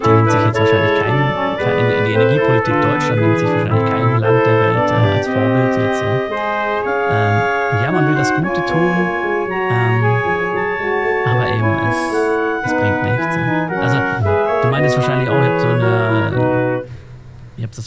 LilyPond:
<<
  \new Staff \with { instrumentName = "clarinet" } { \time 4/4 \tempo 4 = 114 a'8 b'8 cis''4 d''2 | c''4 b'2 a'4 | c''4 d''4 dis''2~ | dis''4 f''2 fis''4 |
gis''2 ais''4 gis''4 | a''2 gis''4 fis''4~ | fis''4 gis''4 fis''4 e''4 | dis''4 cis''2 b'4 | }
  \new Staff \with { instrumentName = "trumpet" } { \time 4/4 e'4 a'2 b'4~ | b'8 a'4. gis'4 e'4 | a'4. g'2~ g'8 | c''4 cis''2~ cis''8 c''8 |
cis''1~ | cis''1 | b'2 ais'4 b'8 cis''8 | dis''8 b'4. ais'4 fis'4 | }
  \new Staff \with { instrumentName = "saxophone" } { \time 4/4 cis'8 d'8 e'4 d'8 cis'8 b4 | c'8 e'8 f'8 b8 e'8 d'8 c'4 | e'4 d'4 c'2 | gis'2. fis'4 |
f'2 fis'4 gis'4~ | gis'8 fis'4. e'2 | dis'4 e'8 dis'8 cis'4 gis'4 | fis'4 gis'4 fis'8 e'8 dis'4 | }
  \new Staff \with { instrumentName = "tuba" } { \time 4/4 a,4 a8 gis8 fis4 gis4 | a4 d4 e4 a,4 | a4 b4 c'2 | gis4 cis'2 dis'4 |
cis'8 b8 ais8 gis8 fis4. f8 | fis8 gis8 a8 b8 cis'8 b8 a4 | b4 e4 fis4 gis8 ais8 | b4 e4 fis4 b,4 | }
>>